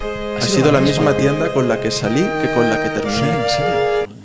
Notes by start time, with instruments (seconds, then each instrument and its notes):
0.00 cello G#3, viola G#4, violin C5 D#5
2.03 cello D#3, viola A#4, violin D#5 G5
3.03 cello A#3, violin D5 F5
3.57 viola G#4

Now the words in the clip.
¿Ha Ha, sido sido, la misma? misma tienda con la que salí que con la que Sí, terminé. en serio.